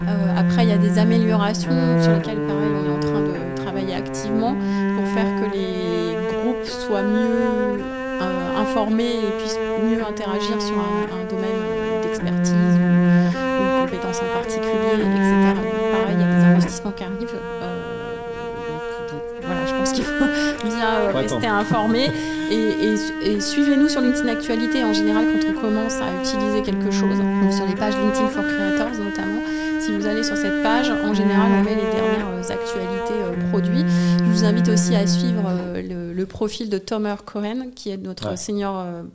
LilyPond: \new Staff \with { instrumentName = "cello" } { \time 4/4 \tempo 4 = 54 f4. e8 d4 c4 | g4 a4 b4 c'4 | a4 gis4 a4 f4 | c'8 ais8 a8 g8 a8 f8 ais4~ |
ais4. c'8 d'8 ais8 dis'4~ | dis'4 d'4 dis'4 c'4 | g4 c'8 d'8 dis'4 d'4 | g8 a8 ais4 f2 | }